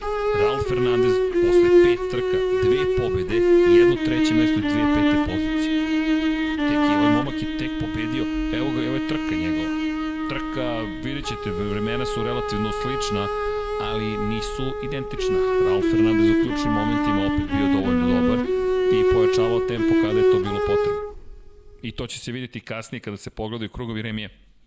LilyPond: \new Staff \with { instrumentName = "viola" } { \time 4/4 \tempo 4 = 91 gis'4 fis'4 f'4 fis'4~ | fis'4 f'4 dis'4 d'4 | dis'2 d'4 dis'4~ | dis'1~ |
dis'4 gis'2.~ | gis'2. fis'4 | e'4 d'4. cis'8 b4 | fis'2 e'8 fis'8 gis'4 | }